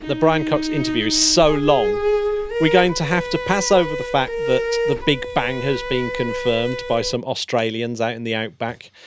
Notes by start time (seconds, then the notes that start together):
0.02 D#4
1.46 G#4
2.50 A#4
2.88 B4
4.27 A#4
5.00 B4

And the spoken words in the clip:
the Brian Cox interview is so long. We're going to have to pass over the fact that the Big Bang has been confirmed by some Australians out in the outback,